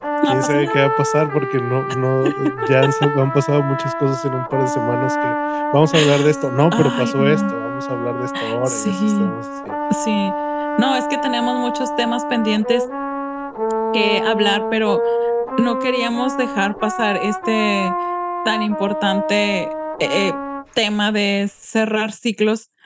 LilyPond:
\new Staff \with { instrumentName = "trombone" } { \time 4/4 \tempo 4 = 93 d'4 a'4 g'2 | a'4 e'2 d'4~ | d'4 cis'2.~ | cis'2. d'4~ |
d'2.~ d'8 b8 | cis'4 a2 ais4 | c'4 cis'4 fis'4 f'4~ | f'4 dis'2 cis'4 | }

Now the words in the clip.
no Quién sabe nada. qué va a pasar, porque no no ya han han pasado muchas cosas en un par de semanas que vamos a hablar de esto, no, pero Ay, pasó no. esto, vamos a hablar de esto ahora, y así Sí, estamos así. sí. No, es que tenemos muchos temas pendientes que hablar, pero no queríamos dejar pasar este tan importante, eh, tema de cerrar ciclos,